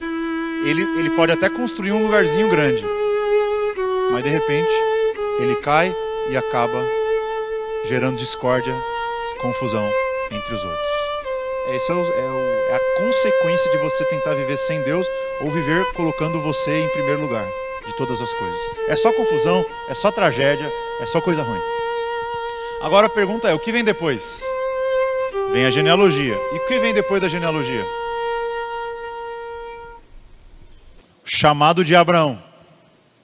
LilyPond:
\new Staff \with { instrumentName = "violin" } { \time 4/4 \tempo 4 = 64 e'2 a'4 gis'4 | fis'8 a'4 gis'8 a'2~ | a'4 ais'4 c''4 d''4 | c''1~ |
c''8 b'8 c''2 ais'4 | a'4 ais'2.~ | ais'2 c''4 g'4 | c''4 ais'2. | }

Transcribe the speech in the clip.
Ele, ele pode até construir um lugarzinho grande, mas de repente ele cai e acaba gerando discórdia, confusão entre os outros. Essa é, o, é, o, é a consequência de você tentar viver sem Deus ou viver colocando você em primeiro lugar de todas as coisas. É só confusão, é só tragédia, é só coisa ruim. Agora a pergunta é: o que vem depois? Vem a genealogia. E o que vem depois da genealogia? chamado de Abraão.